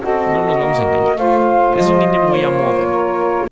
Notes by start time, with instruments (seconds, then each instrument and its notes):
0.00 double bass C4, saxophone F#4 A4, flute D#5
0.58 double bass A#3, saxophone A#4
1.17 double bass A3, saxophone F4 C5, flute F5
1.75 double bass F3, flute D#5
2.32 double bass A#3, flute C#5
2.87 saxophone A#4